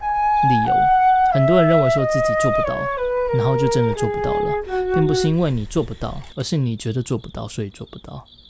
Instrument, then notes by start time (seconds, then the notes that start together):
flute
0.00 G#5
0.65 F#5
1.32 E5
1.98 D#5
2.64 C#5
2.97 B4
3.28 A#4
3.95 G#4
4.66 F#4